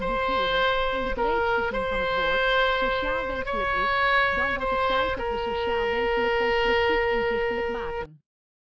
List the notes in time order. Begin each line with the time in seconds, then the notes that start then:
0.00 C5
1.16 A#4
1.72 C5
3.45 C#5
4.59 C5
5.18 A#4